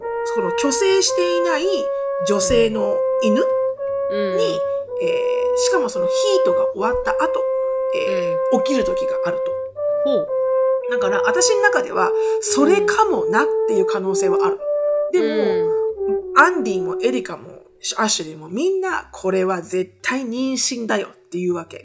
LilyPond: \new Staff \with { instrumentName = "horn" } { \time 4/4 \tempo 4 = 111 ais'2 c''4 cis''4~ | cis''4 c''2 cis''4~ | cis''4 b'2 c''4~ | c''8 b'8 c''2.~ |
c''2 d''4 c''4 | b'2 a'4 gis'4 | a'2 g'4 d''4 | a'4. g'8 fis'2 | }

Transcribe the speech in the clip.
この虚勢していない女性の犬うん。に、えーしかもそのヒートが終わった後、えー起きる時があると。ほだから、私の中では、それかもなっていう可能性はある。でうも、うんアンディもエリカもアシュリーもみんなこれは絶対妊娠だよっていうわけ。